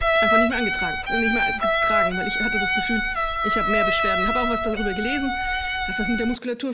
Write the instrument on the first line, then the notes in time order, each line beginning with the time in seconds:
violin
0.01 E5
0.50 F#5
1.05 G5
1.60 E5
2.11 F#5
3.14 E5
4.76 F#5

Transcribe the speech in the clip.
einfach nicht mehr angetragen, nicht mehr getragen, weil ich hatte das Gefühl, ich habe mehr Beschwerden. Habe auch was darüber gelesen, dass das mit der Muskulatur